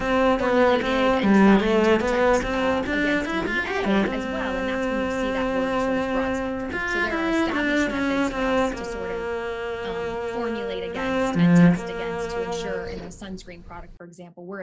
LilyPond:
\new Staff \with { instrumentName = "cello" } { \time 4/4 \tempo 4 = 148 c'4 b4 c'4 g4 | a4 b4 c'4 d'4 | e'8 f'8 g'8 g8 c'2~ | c'1~ |
c'8 f'4 e'4 d'4 cis'8~ | cis'8 c'4 ais2~ ais8~ | ais2. c'4 | f4 ais2. | }